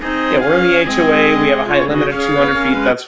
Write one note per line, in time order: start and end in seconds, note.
0.00 0.44 C4
0.00 0.42 D#4
0.00 2.10 G#4
0.00 0.40 D#5
0.40 0.85 C#4
0.40 0.83 C#4
0.40 0.82 F5
0.83 1.71 G#3
0.83 1.64 C4
0.83 1.68 D#5
1.64 1.85 F4
1.64 1.88 C#5
1.72 2.10 C#3
1.88 2.12 F#4
1.88 2.09 D#5
2.10 2.31 C#4
2.10 2.49 G#4
2.10 2.73 C#5
2.10 2.93 F5
2.33 2.52 B3
2.49 2.72 A#3
2.49 2.91 C#4
2.72 2.93 G#3
2.72 2.93 B4